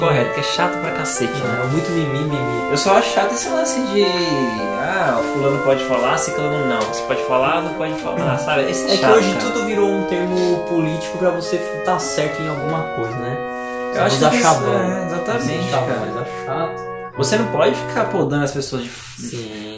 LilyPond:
<<
  \new Staff \with { instrumentName = "trumpet" } { \time 4/4 \tempo 4 = 105 e''4 f''4 g''8 f''8 e''4 | f''4 g''2 a''4 | g''4 f''4 e''4 f''4 | g''2. dis''4 |
f''4 g''4 gis''2 | dis''4 e''4 fis''4 dis''4~ | dis''4 cis''4 dis''2 | cis''2 b'2 | }
  \new Staff \with { instrumentName = "horn" } { \time 4/4 cis''4 d''2 a'4~ | a'4 d''4 c''2 | d''8 e''8 a'8 b'8 c''2 | d''4 ais'8 c''8 d''4 c''4~ |
c''8 ais'4. c''2~ | c''4 cis''2 b'4~ | b'4 cis''4. b'16 ais'16 b'4 | ais'2 fis'2 | }
  \new Staff \with { instrumentName = "trombone" } { \time 4/4 a'2 g'2 | f'2 e'4 f'4~ | f'8 e'8 f'4 g'4 f'4~ | f'4 dis'4 d'4 g'4 |
f'4 dis'2. | gis'2 fis'2~ | fis'1~ | fis'2 d'2 | }
  \new Staff \with { instrumentName = "tuba" } { \time 4/4 a4 d'8 c'8 b4 cis'4 | d'8 c'8 ais4 c'4 f'4 | b8 cis'8 d'4 c'8 ais8 a4 | ais8 a8 dis'4 b4 c'4 |
d'4 dis'4 gis2~ | gis4 cis'4 ais4 b4~ | b4 ais4 b4 b,4 | fis2 b,2 | }
>>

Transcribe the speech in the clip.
correto, que é chato pra cacete. Não, né? é muito mimi, mimi. Eu só acho chato esse lance de. Ah, o fulano pode falar, ciclano não. Você pode falar, não pode falar, sabe? Esse é, É que chato, hoje cara. tudo virou um termo político pra você estar certo em alguma coisa, né? Você Eu acho usa que isso- é, exatamente, Assim, chavão, cara. Mas é chato. Você não pode ficar podando as pessoas de. Sim.